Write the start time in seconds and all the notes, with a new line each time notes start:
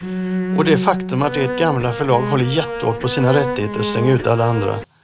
0.01 F#3
1.19 B3
1.82 A#3
2.09 G#3
2.41 A#3
3.03 B3
3.58 G#3
4.21 A#3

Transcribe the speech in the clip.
Och det faktum att ert gamla förlag håller jättehårt på sina rättigheter och stänger ut alla andra